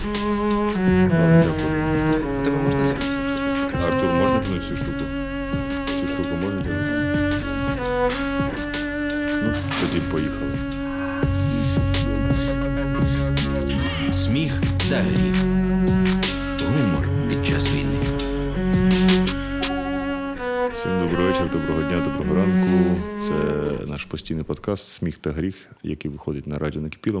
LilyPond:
\new Staff \with { instrumentName = "cello" } { \time 4/4 \tempo 4 = 81 gis4 fis8 e8 dis4 cis4 | cis'4 c'4 cis'2~ | cis'4 d'4 cis'8 b8 cis'8 d'8~ | d'4 cis'2.~ |
cis'1 | fis2 cis'4 cis4~ | cis4 fis4 cis'4. b8 | ais8 c'8 cis'4 fis4 gis4 | }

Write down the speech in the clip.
Ладно, дякую. так. У тебе можна тягнути цю штуку? Чи краще? Артур, можна тягнути цю штуку? Цю штуку можна тягнути? Ну, тоді поїхали. Сміх та гріх. Гумор під час війни. Всім доброго вечора, доброго дня, доброго ранку. Це наш постійний подкаст Сміх та гріх, який виходить на радіо Накипіло.